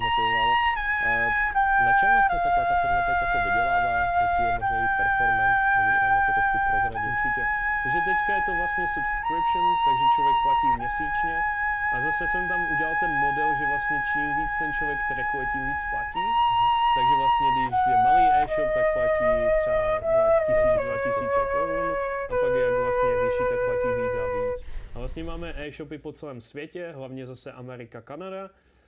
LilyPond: \new Staff \with { instrumentName = "flute" } { \time 4/4 \tempo 4 = 78 ais''4 gis''4 g''4 f''4~ | f''2 g''2~ | g''4 gis''2. | ais''2 gis''2~ |
gis''1~ | gis''4 ais''2 fis''4 | dis''2 e''8 dis''8 cis''4~ | cis''4 b'2. | }